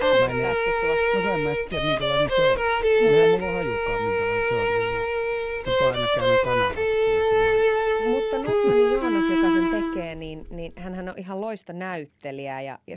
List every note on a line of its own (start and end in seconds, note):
0.00 0.28 C5
0.28 1.68 A#4
1.71 1.99 D#5
2.00 2.28 D5
2.29 2.56 C5
2.56 2.82 A#4
2.82 3.38 A4
3.39 5.64 A#4
5.65 5.93 C5
5.94 6.20 D5
6.20 6.45 C5
6.45 6.73 B4
6.75 8.44 A4
8.45 9.01 G#4
9.01 10.13 E4